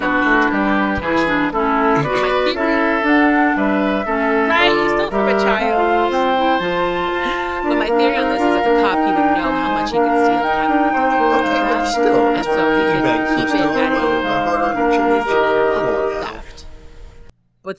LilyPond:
<<
  \new Staff \with { instrumentName = "flute" } { \time 4/4 \tempo 4 = 118 b'2. a'4 | d''4 e''4 fis''4 e''4~ | e''4 d''4 e''4 f''4 | g''4 a''2~ a''8 f''8~ |
f''4. g''4 gis''4 f''8~ | f''8 g''2 f''4.~ | f''8 g''2.~ g''8 | f''2 dis''2 | }
  \new Staff \with { instrumentName = "oboe" } { \time 4/4 fis'4 g'4 gis'4 e'4 | b'4 a'2 b'4 | a'2 ais'4 c''4~ | c''2. ais'4~ |
ais'2~ ais'8 c''4 ais'8~ | ais'4. c''2 ais'8~ | ais'2. c''4~ | c''4 ais'2. | }
  \new Staff \with { instrumentName = "clarinet" } { \time 4/4 d'2 e'8 d'8 cis'4 | fis'4 e'4 d'2 | cis'4 f'4 g'4 c'16 f'8.~ | f'8 e'8 f'2~ f'8 d'8 |
dis'8 f'8 d'8 dis'2 d'8~ | d'8 dis'2. d'8~ | d'8 dis'2.~ dis'8~ | dis'4 d'4 g'2 | }
  \new Staff \with { instrumentName = "bassoon" } { \time 4/4 b8 a8 g4 e4 a4 | b4 cis'4 d'4 g4 | a4 d4 g4 a4 | c'4 f4 f'4 d'8 ais8 |
c'8 d'8 ais8 dis'8 d'8 c'8 gis8 ais8~ | ais8 dis'8 d'8 c'8 ais8 gis4 ais8~ | ais8 dis4 dis'4 d'8 c'8 ais8 | gis4 ais4 dis2 | }
>>